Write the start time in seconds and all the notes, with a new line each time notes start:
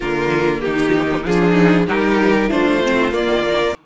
0.00 D3 A#3 F4 A#4
0.60 D#3 D#4 G4
1.25 F3 D4 F4 G#4
1.52 D#4
1.86 G3 D#4 G4 A#4
2.50 A3 D4 F4 C5
2.83 C4
3.11 A#3 D5
3.45 A#4